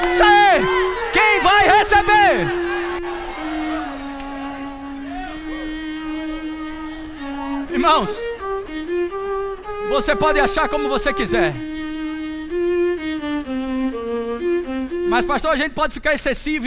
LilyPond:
\new Staff \with { instrumentName = "viola" } { \time 4/4 \tempo 4 = 125 f'4 fis'4 ais'4 gis'4 | f'2. dis'4 | cis'2. dis'4~ | dis'2. cis'4 |
f'8 g'16 gis'16 ais'8 g'8 dis'8 f'8 g'4 | gis'4 g'4 gis'4 g'8 f'8 | dis'2 f'4 dis'8 d'8 | c'4 ais4 f'8 c'8 f'4 | }